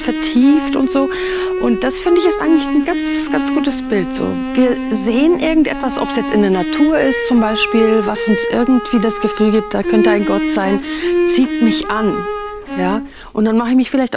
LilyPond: \new Staff \with { instrumentName = "viola" } { \time 4/4 \tempo 4 = 147 dis'4 cis'4 fis'2~ | fis'4 gis'4 cis'4 dis'4 | cis'4 c'2.~ | c'2 cis'2 |
dis'4 ais'4 gis'2 | ais'4 gis'2. | f'4 dis'4 cis'8 dis'8 f'4 | dis'4 gis'2 cis'4 | }